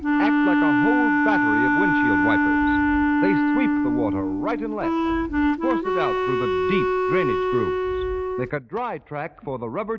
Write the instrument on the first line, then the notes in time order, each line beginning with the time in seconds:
clarinet
0.00 D4
4.78 E4
5.29 D4
5.57 E4
5.82 F#4